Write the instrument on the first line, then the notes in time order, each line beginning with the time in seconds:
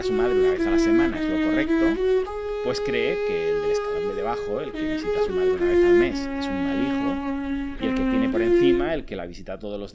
viola
0.00 F#4
0.57 E4
1.13 D#4
1.67 E4
1.95 F#4
2.25 G#4
4.74 D#4
5.02 G#4
5.29 F#4
5.58 F4
6.09 C#4
7.80 C4
8.33 F4